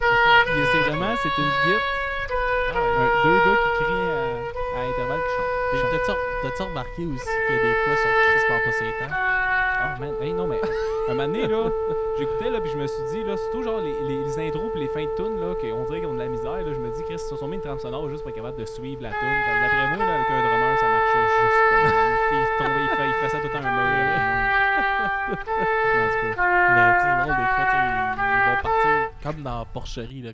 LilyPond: \new Staff \with { instrumentName = "oboe" } { \time 4/4 \tempo 4 = 66 ais'8 b'8 cis''4. b'8 ais'4~ | ais'4 b'2. | a'2 fis'4 a'4~ | a'1~ |
a'1~ | a'4 gis'4 a'2~ | a'2 g'2 | a'4 f'4 fis'4 g'8 a'8 | }